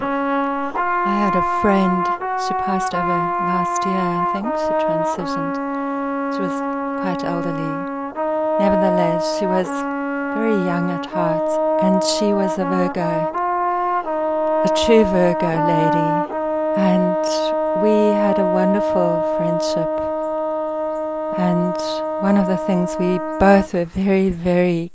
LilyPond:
\new Staff \with { instrumentName = "trombone" } { \time 4/4 \tempo 4 = 81 cis'4 f'2 fis'4 | f'2 dis'4 cis'4~ | cis'2. dis'4~ | dis'4 cis'2 dis'4~ |
dis'4 cis'8 dis'8 f'4 dis'4~ | dis'4 d'4 dis'2~ | dis'1~ | dis'1 | }